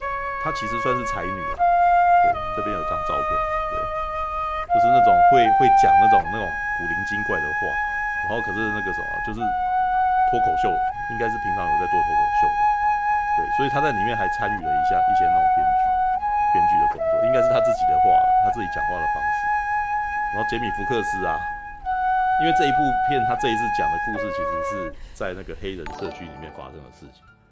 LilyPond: \new Staff \with { instrumentName = "flute" } { \time 4/4 \tempo 4 = 77 cis''2 f''4 dis''4~ | dis''2 f''4 g''4 | gis''1 | fis''2 gis''2~ |
gis''2~ gis''8. fis''4~ fis''16~ | fis''8. gis''4 e''4 fis''4 gis''16~ | gis''1 | fis''2 gis''4 cis''4 | }